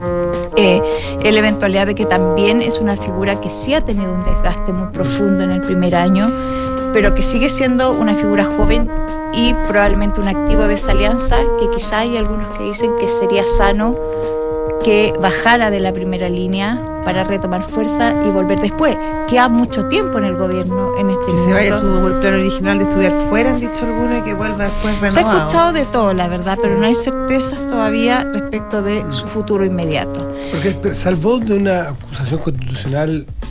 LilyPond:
\new Staff \with { instrumentName = "bassoon" } { \time 4/4 \tempo 4 = 61 f8 dis8 cis4 dis4 gis,4 | gis4 cis'4 c'2 | d'4 dis'4. d'8 c'8 ais8 | gis4 ais4 dis2~ |
dis4 dis'4 d'4 dis'4 | c'4 b4 c'4 d'4 | dis'4 gis2 ais8 c'8 | cis'4 gis4 cis2 | }